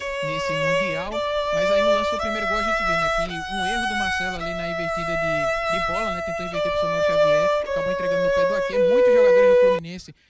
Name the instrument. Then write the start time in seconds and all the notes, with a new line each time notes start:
violin
0.00 C#5
1.12 D5
2.19 E5
3.29 F#5
4.40 E5
6.53 D5
7.66 C#5
8.72 B4